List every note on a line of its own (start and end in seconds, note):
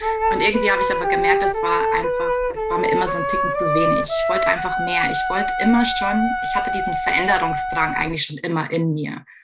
0.00 0.51 A4
0.52 1.02 B4
1.02 1.53 G4
1.53 2.02 A4
2.02 2.52 B4
2.55 3.06 A4
3.06 3.53 C#5
3.53 4.04 D5
4.08 4.54 E5
4.54 8.10 F#5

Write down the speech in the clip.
Und irgendwie habe ich aber gemerkt, es war einfach, es war mir immer so ein Ticken zu wenig. Ich wollte einfach mehr. Ich wollte immer schon, ich hatte diesen Veränderungsdrang eigentlich schon immer in mir.